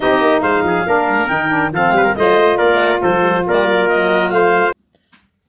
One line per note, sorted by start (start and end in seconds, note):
0.00 0.20 C4
0.00 0.84 D#4
0.00 0.42 G4
0.00 0.41 D#5
0.20 0.42 A#3
0.41 0.63 G#3
0.41 0.64 C5
0.41 1.27 F5
0.63 0.85 F3
0.63 0.87 G#4
0.86 1.29 A#3
0.86 1.28 D4
0.86 1.73 A#4
1.27 1.72 D#3
1.27 1.48 D#4
1.27 1.70 G5
1.48 1.70 D4
1.72 1.93 F3
1.72 2.16 C4
1.72 1.95 A4
1.72 2.15 F5
1.93 2.14 G3
1.93 2.04 B4
2.04 2.15 A#4
2.15 2.59 A3
2.15 4.73 F4
2.15 2.57 C5
2.15 2.57 D#5
2.57 3.02 A#3
2.57 3.00 A#4
2.57 3.00 D5
3.01 3.46 F3
3.01 3.44 A4
3.01 3.45 C5
3.47 4.31 A#3
3.47 4.33 A#4
3.47 3.88 D5
3.88 4.29 D#5
4.29 4.73 A3
4.29 4.73 C5
4.29 4.72 F5